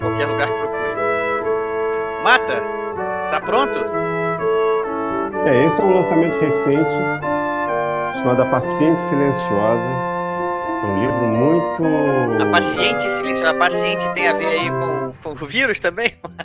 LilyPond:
<<
  \new Staff \with { instrumentName = "trumpet" } { \time 4/4 \tempo 4 = 127 cis''4. d''8 e''4 cis''4~ | cis''2~ cis''16 d''4 b'8.~ | b'16 e''4 cis''4 a'4 d''8.~ | d''16 e''2 f''4 a''8.~ |
a''16 g''2 a''4.~ a''16~ | a''1 | ais''4 gis''4 g''4 f''4 | dis''8 d''8 dis''4 d''4 c''4 | }
  \new Staff \with { instrumentName = "horn" } { \time 4/4 a'2 b'4 a'4~ | a'2.~ a'16 b'8 a'16~ | a'16 gis'4 a'4 e'4 a'8.~ | a'16 b'4 a'2 d''8.~ |
d''4~ d''16 c''2~ c''8.~ | c''2. d''4~ | d''4 c''4 ais'8 c''8 d''4 | c''2 b'4 g'4 | }
  \new Staff \with { instrumentName = "trombone" } { \time 4/4 e'1~ | e'2~ e'16 fis'4 e'8.~ | e'2~ e'16 cis'4 d'8.~ | d'4~ d'16 cis'4 d'4 f'8.~ |
f'4~ f'16 e'4 f'4.~ f'16~ | f'1~ | f'4 dis'8 f'8 g'4 gis'8 g'8~ | g'4 gis'8 f'8 d'8 dis'16 f'16 e'4 | }
  \new Staff \with { instrumentName = "tuba" } { \time 4/4 a,4 a4 gis4 a4~ | a4~ a16 gis4 fis4 gis8.~ | gis16 e4 a4. g8 fis8.~ | fis16 g4 a4 d4 d'8.~ |
d'16 ais4 c'4 f4.~ f16~ | f2 f'8 e'8 d'8 c'8 | ais4 c'8 d'8 dis'4 b4 | c'4 f4 g4 c4 | }
>>